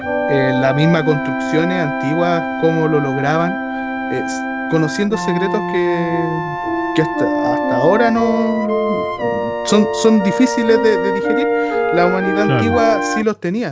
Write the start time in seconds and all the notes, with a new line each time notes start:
0.00 B3 D4 D5 G5
1.00 C4 E4 C5
5.08 F3 F4 A5
6.11 F4
6.65 E4
7.12 D4 D5
7.61 C4
8.16 A#3 D#5 B5
8.65 A3 C6
9.17 A#3 D5 A#5
9.67 A3
10.19 A#3 A#4
10.66 C4
11.21 D4 A#4 F5
11.70 A#3 G#4
12.19 D#4 G4 G5
12.71 D4 F4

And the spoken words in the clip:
eh, las mismas construcciones antiguas, cómo lo lograban, conociendo secretos que, hasta, ahora no son, son difíciles de, digerir. La humanidad antigua sí los tenía.